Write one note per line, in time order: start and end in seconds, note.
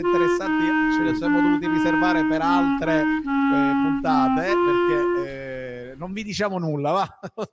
0.00 0.40 F4
0.41 1.20 D#4
1.20 1.60 D4
1.60 2.40 D#4
2.40 2.80 C#4
2.81 3.22 D#4
3.22 4.02 C#4
4.02 4.42 C4
4.46 5.26 F4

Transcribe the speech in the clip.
interessanti ce le mm. siamo dovuti riservare per altre eh, puntate perché eh, non vi diciamo nulla, va?